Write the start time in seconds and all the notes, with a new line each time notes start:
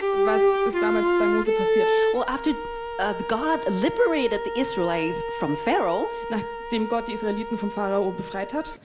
0.00 G4
0.73 F4
1.45 A4
2.18 A#4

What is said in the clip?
Was ist damals bei Mose passiert? Well, after uh, God liberated the Israelites from Pharaoh, Nachdem Gott die Israeliten vom Pharao befreit hat,